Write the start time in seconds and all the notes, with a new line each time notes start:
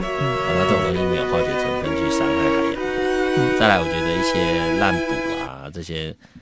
0.00 A#3 F#4 C#5 E5
0.93 B3 B4 D#5
1.83 C#4 E4 A#4 C#5
2.74 D#4 F#4 B4 F#5
3.65 E4 G#5